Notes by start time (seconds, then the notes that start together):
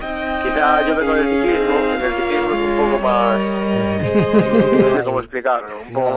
0.00 C4 D#4 D#5 G5
0.98 C#4 G#4 F5
1.49 C4 D#4
2.00 A#3 F4 C#5
2.50 G#3
2.99 G3 A#4 D#5
4.01 G#3 G#4 C5
4.49 G4